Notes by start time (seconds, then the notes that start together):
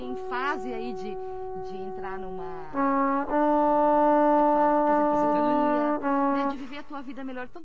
0.00 F#4
2.72 C#4
3.30 D4
6.00 C#4